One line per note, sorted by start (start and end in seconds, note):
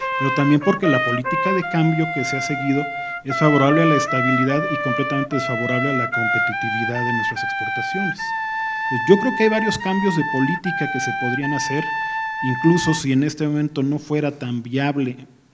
0.00 0.60 C5
0.61 0.81 C#5
0.82 1.23 D#5
1.24 1.61 C5
1.61 3.25 F5
3.28 3.67 E5
3.67 4.07 D5
4.07 4.48 E5
4.48 5.29 D5
5.30 6.11 E5
6.11 6.52 F5
6.52 6.93 G5
6.94 7.35 A5
7.35 8.16 G5
8.17 9.79 A5
9.79 10.19 A#5
10.19 10.60 A5
10.63 11.41 G5
11.41 13.04 A5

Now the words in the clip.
pero también porque la política de cambio que se ha seguido es favorable a la estabilidad y completamente desfavorable a la competitividad de nuestras exportaciones. Pues yo creo que hay varios cambios de política que se podrían hacer, incluso si en este momento no fuera tan viable